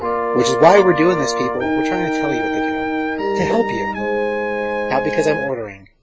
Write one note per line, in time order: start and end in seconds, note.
0.00 1.58 A#3
0.00 1.56 F4
0.00 3.96 A#4
0.00 1.60 D5
1.56 5.49 D#4
1.56 3.18 D#4
1.56 3.17 G5
3.18 3.95 G3
3.18 3.94 A#5
3.94 5.49 G#3
3.94 5.49 C5
3.94 5.49 G#5